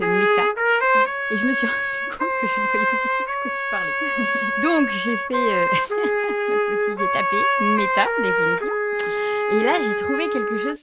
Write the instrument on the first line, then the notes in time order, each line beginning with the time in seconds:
trumpet
0.00 G#4
0.56 A#4
0.81 C5
1.05 C#5
2.19 C5
3.26 C#5
5.32 C5
5.90 G#4
6.97 C#5
7.77 C5
8.05 A#4
8.61 G#4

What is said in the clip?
méta Mm. Et je me suis rendu compte que je ne voyais pas du tout de quoi tu parlais. Donc j'ai fait euh, ma petite, j'ai tapé méta définition. Et là j'ai trouvé quelque chose